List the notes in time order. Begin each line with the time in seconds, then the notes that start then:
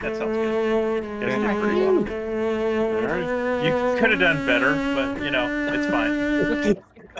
0.01 A3
1.02 G#3
2.08 A3
3.08 B3
4.11 C#4
5.18 D4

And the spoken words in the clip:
That sounds good. You guys Yeah. did pretty well. Alrighty. You could have done better, but you know, it's fine.